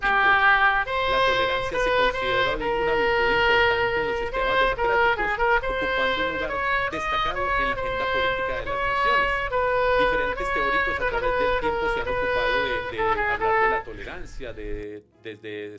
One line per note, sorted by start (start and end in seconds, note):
0.01 0.86 G4
0.86 1.72 C5
1.72 2.13 B4
2.13 2.56 C5
2.59 4.32 A#4
4.32 4.75 C5
4.77 5.17 A#4
5.17 5.38 G#4
5.38 5.59 A#4
5.62 6.48 C5
6.48 6.91 C#5
6.91 7.34 D#5
7.34 7.75 C#5
7.75 8.62 C5
8.65 9.50 C#5
9.50 10.36 B4
10.36 11.00 C#5
11.00 11.11 B4
11.11 11.21 A#4
11.21 11.61 B4
11.61 12.05 A#4
12.05 12.92 B4
12.97 13.16 A4
13.16 13.37 G#4
13.39 13.83 A4